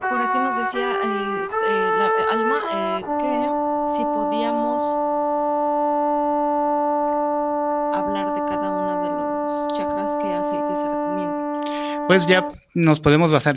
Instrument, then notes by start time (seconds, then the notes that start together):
trombone
0.01 F#4
0.74 G4
1.51 A4
2.63 E4
3.05 D4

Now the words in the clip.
Por aquí nos decía eh, eh, la, eh, Alma eh, que si podíamos hablar de cada uno de los chakras, qué aceite se recomienda. Pues ya nos podemos basar.